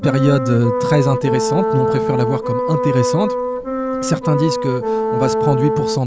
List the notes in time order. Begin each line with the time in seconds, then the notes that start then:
0.00 C4
0.61 B3
1.21 A3
2.41 B3
3.63 C4
4.21 B3
4.80 A3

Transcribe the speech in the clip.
période très intéressante. Nous, on préfère la voir comme intéressante. Certains disent qu'on va se prendre 8%